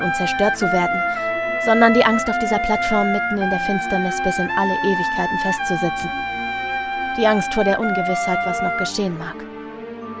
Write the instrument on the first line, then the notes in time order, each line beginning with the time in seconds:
trumpet
0.00 G5
0.60 F5
1.15 E5
2.25 F5
3.39 G5
4.48 A5
5.58 G5
7.81 F5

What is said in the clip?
und zerstört zu werden, sondern die Angst, auf dieser Plattform mitten in der Finsternis bis in alle Ewigkeiten festzusitzen. Die Angst vor der Ungewissheit, was noch geschehen mag.